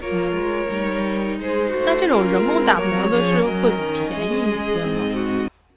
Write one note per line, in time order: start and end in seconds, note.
0.00 0.31 A#3
0.00 0.68 F4
0.00 1.38 A#4
0.00 1.38 C#5
0.31 0.65 G#3
0.68 1.38 G3
0.68 2.05 D#4
1.39 1.73 G#3
1.39 1.69 G#4
1.39 2.09 C5
1.69 2.08 A3
1.69 2.04 F#4
2.05 2.43 A#3
2.05 2.40 C#4
2.05 2.74 F4
2.05 2.76 A#4
2.41 2.76 G#3
2.41 2.76 C4
2.74 3.10 F#3
2.74 2.94 A#3
2.74 3.09 A#4
2.74 3.44 C#5
2.95 3.12 C4
3.10 3.44 F3
3.10 4.81 C#4
3.10 3.41 G#4
3.41 3.78 F#3
3.41 4.10 A#4
3.41 5.48 D#5
3.78 4.13 D#3
4.13 4.82 G#3
4.13 5.15 G#4
4.81 5.48 G#2
4.81 5.48 C4
5.15 5.48 F#4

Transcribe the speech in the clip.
哦，那这种人工打磨的是会便宜一些吗？